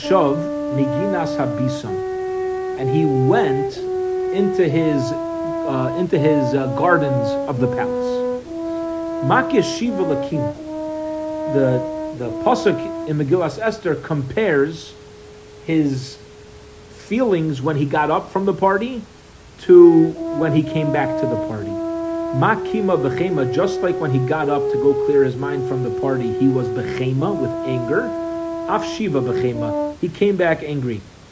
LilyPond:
\new Staff \with { instrumentName = "horn" } { \time 4/4 \tempo 4 = 64 d'2 fis'4 g'4 | fis'4 e'4. d'8 cis'4 | b4 e'4. cis'8 d'16 dis'8.~ | dis'4 e'4 gis'2~ |
gis'1~ | gis'4 fis'8 e'8 dis'4 e'4 | fis'2 gis'4 fis'4~ | fis'4 e'2 fis'8 d'8 | }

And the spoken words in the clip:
shov Meginas Habisam, and he went into his uh, into his uh, gardens of the palace. Shiva Lakima, the the pasuk in Megillas Esther compares his feelings when he got up from the party to when he came back to the party. Makima bechema, just like when he got up to go clear his mind from the party, he was bechema with anger. Af shiva bechema, he came back angry.